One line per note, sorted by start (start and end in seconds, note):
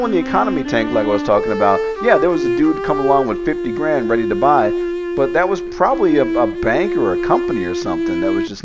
0.00 0.64 C4
0.64 1.30 D4
1.33 1.95 A4
1.95 2.28 G4
2.30 2.63 F4
2.64 3.28 G4
3.28 5.88 F4
5.91 6.55 E4
6.55 7.85 F4
7.85 8.48 E4